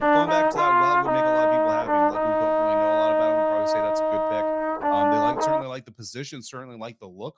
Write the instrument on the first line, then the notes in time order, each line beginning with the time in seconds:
trombone
0.00 D4
0.27 D#4
0.56 F4
1.05 D#4
1.86 D4
2.13 D#4
4.82 D4
5.39 D#4